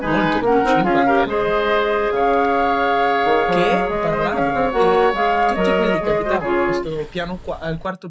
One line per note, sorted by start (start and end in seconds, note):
0.00 0.40 G#3
0.00 0.44 D#4
0.00 0.43 B4
0.00 0.42 G#5
0.40 0.61 A#3
0.40 0.64 C#4
0.40 0.84 A#4
0.40 0.84 F#5
0.64 0.84 C4
0.64 0.82 D#4
0.82 1.25 C#4
0.82 1.03 F4
0.82 1.05 G#4
0.82 1.26 F5
1.05 1.27 G4
1.05 1.26 A#4
1.25 2.09 G#3
1.25 4.71 G#4
1.25 2.12 C5
1.25 2.11 D#5
2.11 3.24 C#3
2.11 4.10 C#5
2.11 3.89 F5
3.24 3.45 D#3
3.47 3.68 F3
3.70 3.88 F#3
3.88 4.30 G#3
3.88 4.28 D#5
4.10 4.30 C5
4.28 4.53 C#4
4.28 6.19 C#5
4.28 4.70 F5
4.54 4.73 C4
4.71 5.12 A#3
4.71 5.13 F#4
4.71 5.13 F#5
5.12 5.54 G#3
5.12 5.56 G#4
5.12 5.54 F5
5.54 5.98 F#3
5.54 5.98 A#4
5.54 6.38 D#5
6.00 6.40 G#3
6.00 6.25 G#4
6.24 6.36 F#4
6.24 6.39 C5
6.39 6.82 C#3
6.39 6.85 F4
6.39 6.81 G#4
6.39 6.84 C#5